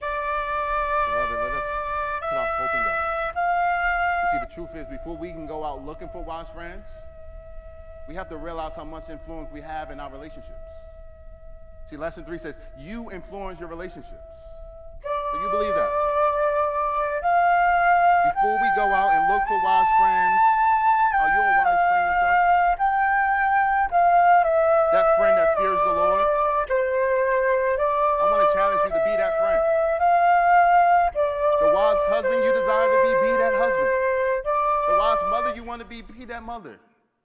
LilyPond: \new Staff \with { instrumentName = "flute" } { \time 4/4 \tempo 4 = 54 d''2 e''4 f''4 | e''1~ | e''1~ | e''4. d''2 f''8~ |
f''8 g''4 a''4. g''8 f''8~ | f''8 g''4 f''8 e''4 d''4 | c''4 d''4 e''4 f''4 | d''4 c''2 d''4 | }